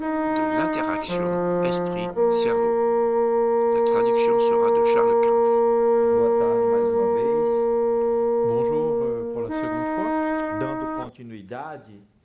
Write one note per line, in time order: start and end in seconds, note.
0.00 1.05 D#4
1.08 2.13 F3
2.14 9.47 A#3
9.47 11.05 D#4